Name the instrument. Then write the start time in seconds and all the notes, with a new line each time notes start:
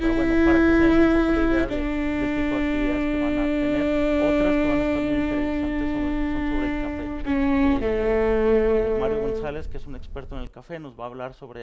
viola
0.00 E4
1.68 D4
7.25 C#4
7.80 A3